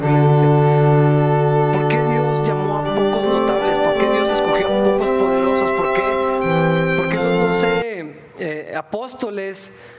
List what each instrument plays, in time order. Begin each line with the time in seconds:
0.00 double bass D3, trombone D4, horn F#4, violin A4
2.82 double bass G3, horn G4, violin D5
3.22 double bass A3, trombone C4
3.58 double bass B3, trombone D4
3.94 double bass A3, trombone C4
4.26 double bass B3, trombone D4
4.65 double bass G3, trombone B3
5.00 double bass C4, trombone C4, violin E5
6.40 double bass E3, violin G5
7.12 double bass F3, horn A4, violin F5